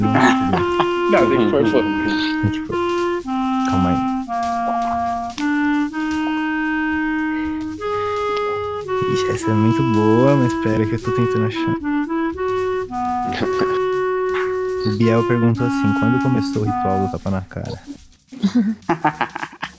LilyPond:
\new Staff \with { instrumentName = "clarinet" } { \time 4/4 \tempo 4 = 112 c'4 f'2 dis'4~ | dis'4 f'4 c'2 | ais2 d'4 dis'4~ | dis'2~ dis'8 gis'4.~ |
gis'8 fis'4 e'2~ e'8~ | e'8 fis'4 e'8 d'8 e'8 fis'4 | b4 fis'2. | f'4 cis'2 b4 | }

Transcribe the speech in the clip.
não pôr. Não, tem que pôr, pô. Tem que pôr. Calma aí. Ixi, essa é muito boa, mas espera que eu tô tentando achar. O Biel perguntou assim, quando começou o ritual do tapa na cara?